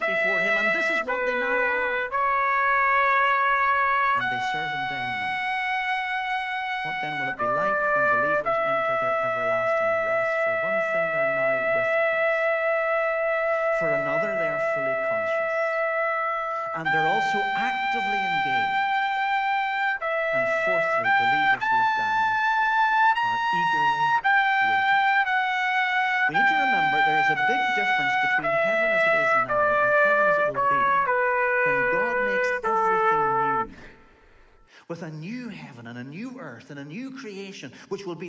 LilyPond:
\new Staff \with { instrumentName = "trumpet" } { \time 4/4 \tempo 4 = 57 e''4 b'4 cis''2 | fis''2. d''4 | e''1~ | e''1 |
g''2. e''4 | g''8 a''4. ais''4 g''4 | fis''4 g''4 fis''4 e''4 | d''4 cis''8 b'4. a'4 | }